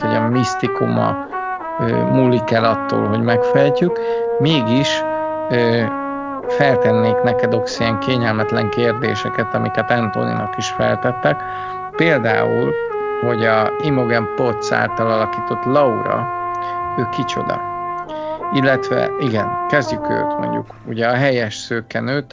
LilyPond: \new Staff \with { instrumentName = "trombone" } { \time 4/4 \tempo 4 = 93 d'8 fis'8 g'8 cis'8 fis'8 e'8 dis'4 | cis'4 b4 ais4 dis'4~ | dis'4 cis'4 b2 | cis'4 gis'4 fis'2~ |
fis'2~ fis'8 gis'8 ais'4 | gis'2. f'4~ | f'1 | dis'8 f'8 g'4 f'8. dis'16 d'4 | }